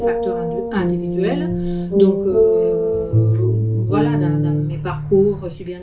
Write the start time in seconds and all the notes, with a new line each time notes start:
0.00 A#3
0.79 F3
1.90 G3
2.32 A3
3.11 A2
3.89 D3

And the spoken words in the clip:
facteurs individuels. Donc euh, voilà, dans, mes parcours, aussi bien